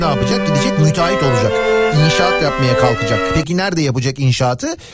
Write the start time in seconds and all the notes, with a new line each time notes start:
0.00 G3 G4 B4 D5
0.96 C4 C5 E5
1.21 B3
1.45 A3 A4 F5
1.93 B3 G4 D5 G5
2.45 C4 C5 E5
2.73 A4
2.94 C#4 A#4 E5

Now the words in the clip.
ne yapacak? Gidecek müteahhit olacak. İnşaat yapmaya kalkacak. Peki nerede yapacak inşaatı?